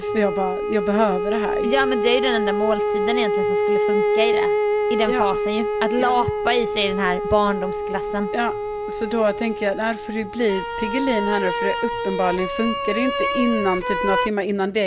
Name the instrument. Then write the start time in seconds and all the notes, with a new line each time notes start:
violin
0.00 G#4
10.47 A#4
12.38 C#5
13.81 B4